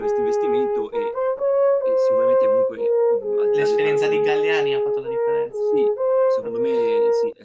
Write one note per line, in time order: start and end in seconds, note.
0.00 0.89 G#4
0.92 1.14 A#4
1.14 1.37 C5
1.37 1.80 C#5
1.80 2.72 C5
2.76 3.21 A#4
3.21 5.04 G#4
5.04 5.50 A#4
5.50 5.96 G#4
5.96 6.42 C5
6.42 7.33 A#4